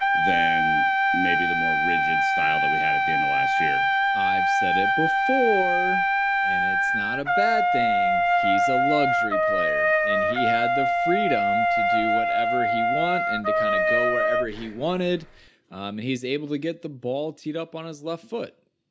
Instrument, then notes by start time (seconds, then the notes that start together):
trumpet
0.00 G5
7.26 F5
9.30 D#5
10.34 F5
13.44 D#5